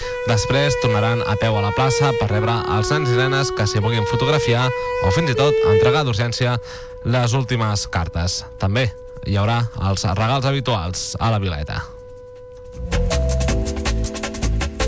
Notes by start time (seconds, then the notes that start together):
0.01 B4
1.51 A#4
2.29 F#4
3.80 A#4
4.58 B4
5.34 A4
6.04 B4